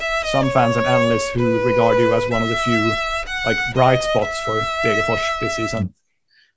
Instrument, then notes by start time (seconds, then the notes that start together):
violin
0.00 E5
0.23 D#5
0.42 C#5
1.38 B4
2.31 E5
3.26 F#5
3.75 D#5
4.21 E5